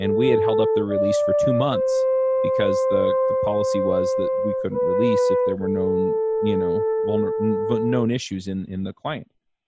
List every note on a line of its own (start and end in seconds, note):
0.00 0.86 A4
0.88 1.71 D5
1.71 4.70 C5
4.70 5.56 B4
5.59 8.13 A4